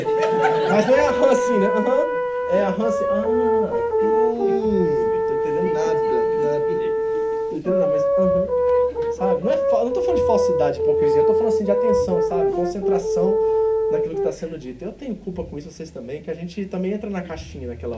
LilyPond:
\new Staff \with { instrumentName = "horn" } { \time 4/4 \tempo 4 = 134 a'2 b'2~ | b'2~ b'16 cis''4 a'8.~ | a'16 ais'8 a'4 g'8 a'4.~ a'16~ | a'1~ |
a'4 cis''2 b'4 | ais'8 b'8 cis''4 b'2 | a'2 b'4 a'8 g'8 | f'8 g'8 a'2~ a'8 g'8 | }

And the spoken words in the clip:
Mas não é aham assim, né? Aham. É aham assim, ah, hum, tô entendendo nada, nada. Tô entendendo nada, mas aham. sabe? Não, é, não tô falando de falsidade, hipocrisia, eu tô falando assim de atenção, sabe? Concentração naquilo que está sendo dito. Eu tenho culpa com isso, vocês também, que a gente também entra na caixinha naquela